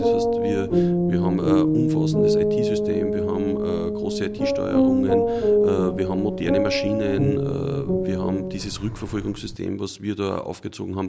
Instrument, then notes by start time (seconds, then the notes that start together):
tuba
0.00 A#3
0.71 F3
1.42 D#3
2.12 G#3
4.39 C#4
4.73 C4
5.08 A#3
5.40 G#3
5.75 F#3
6.47 C#4
7.17 C#3
7.86 F#3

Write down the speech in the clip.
Das heißt, wir, wir haben ein umfassendes IT-System, wir haben äh, große IT-Steuerungen, äh, wir haben moderne Maschinen, wir haben dieses Rückverfolgungssystem, was wir da aufgezogen haben.